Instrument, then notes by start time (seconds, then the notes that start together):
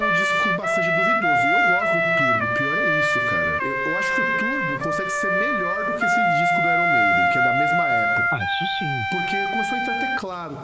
trumpet
0.00 D5
0.62 E5
1.21 F5
1.80 E5
2.40 D5
3.59 C5
4.80 D5
5.99 F5
8.39 G5